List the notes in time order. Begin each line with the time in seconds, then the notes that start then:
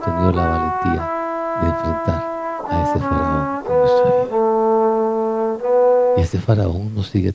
0.00 E4
0.35 F#4
0.98 E4
2.66 D4
2.99 C#4
3.66 B3
4.28 A3
5.59 B3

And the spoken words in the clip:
tenido la valentía de enfrentar a ese faraón en nuestra vida. Y ese faraón nos sigue